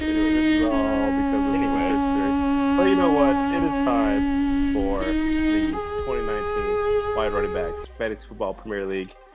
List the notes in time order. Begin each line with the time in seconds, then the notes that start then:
0.00 D#4
0.70 C#4
5.00 D#4
5.72 G#4